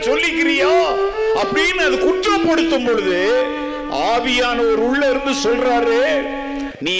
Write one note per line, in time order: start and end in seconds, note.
0.00 0.26 A4
0.30 0.56 E4
0.56 0.84 F#4
0.84 1.12 G4
1.12 1.40 A4
1.40 1.68 G4
1.69 2.25 F#4
2.25 2.81 E4
2.81 4.48 D4
4.48 6.71 C#4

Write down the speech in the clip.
சொல்லிக்கிறியா? அப்படின்னு அது குற்றப்படுத்தும் பொழுது ஆவியானவர் உள்ள இருந்து சொல்றாரு நீ